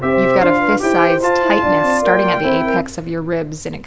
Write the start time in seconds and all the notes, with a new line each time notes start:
0.00 C4 G4 C5 E5
0.40 D4 F4 F5
0.60 B4
0.79 E4 G4 C5 G5
1.21 F4 A5
1.41 E4
1.62 D4 D5
1.82 C4
2.02 A#3 G5
2.42 C4 E4 C5
2.64 A#4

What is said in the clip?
you've got a fist sized tightness starting at the apex of your ribs and it